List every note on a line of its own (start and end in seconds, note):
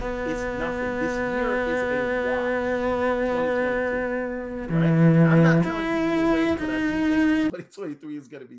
0.00 4.69 B3
4.69 5.62 E3
5.63 6.57 E4
6.58 7.50 D#4